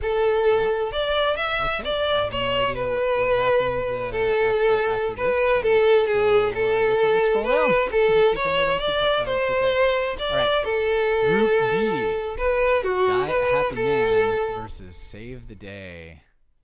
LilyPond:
\new Staff \with { instrumentName = "violin" } { \time 4/4 \tempo 4 = 131 a'2 d''4 e''4 | d''4 cis''4 b'2~ | b'4 a'2~ a'16 b'8.~ | b'16 a'4 gis'4 a'4.~ a'16~ |
a'16 b'4 a'4 cis''4 d''8.~ | d''16 c''2 d''4 a'8.~ | a'2. b'4 | fis'4 b'4 a'2 | }